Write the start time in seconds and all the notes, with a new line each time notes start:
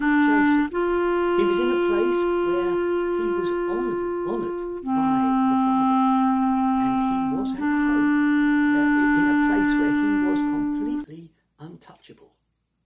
0.00 D4
0.71 F4
4.83 C4
7.57 D4